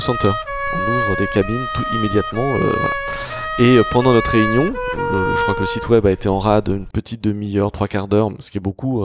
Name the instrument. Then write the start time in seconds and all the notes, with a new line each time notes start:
oboe
0.00 D#5
0.45 C#5
1.39 D#5
2.34 C#5
3.28 D#5
3.99 C#5
4.73 B4
4.96 A#4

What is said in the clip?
centers. On ouvre des cabines tout immédiatement, euh, voilà. Et euh, pendant notre réunion, le- je crois que le site web a été en rade une petite demi-heure, trois quarts d'heure, ce qui est beaucoup.